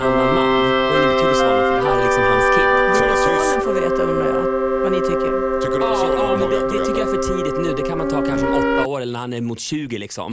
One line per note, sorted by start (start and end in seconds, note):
0.00 0.91 C3
0.00 8.85 G4
0.00 1.81 C5
0.00 1.37 E5
0.91 1.79 C4
1.37 1.82 F5
1.79 3.60 B3
1.79 3.64 D5
1.79 3.66 G5
3.62 7.94 C4
3.62 8.41 C5
3.62 8.85 E5
7.95 8.85 C#4
8.41 8.85 A#4